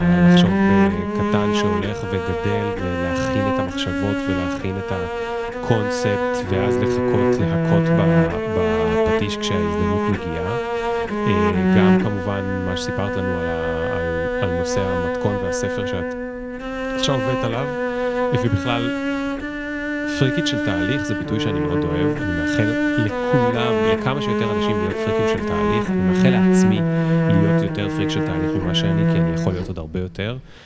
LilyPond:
\new Staff \with { instrumentName = "cello" } { \time 4/4 \tempo 4 = 65 f8 g8 gis4 ais4 c'4 | cis'4 ais4 b4 b,4 | e4 a4 gis4 ais4 | gis8 fis8 b2.~ |
b2 c'4 b4 | cis'4 d'2 d4 | d'4 b8 a8 gis4 a8 gis8 | fis4 e4 dis4 e4 | }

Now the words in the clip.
לחשוב בקטן שהולך וגדל ולהכין את המחשבות ולהכין את הקונספט ואז לחכות, להכות בפטיש כשההזדמנות מגיעה. אה, גם כמובן מה שסיפרת לנו על, על, על נושא המתכון והספר שאת עכשיו עובדת עליו, ובכלל פריקית של תהליך זה ביטוי שאני מאוד אוהב, אני מאחל לכולם, לכמה שיותר אנשים להיות פריקים של תהליך, אני מאחל לעצמי להיות יותר פריק של תהליך ממה שאני, כי אני יכול להיות עוד הרבה יותר,